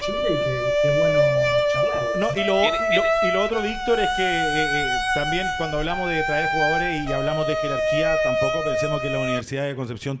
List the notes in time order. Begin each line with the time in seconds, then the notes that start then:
0.00 D5
2.36 E5
3.51 F#5
5.89 G5
7.06 D#5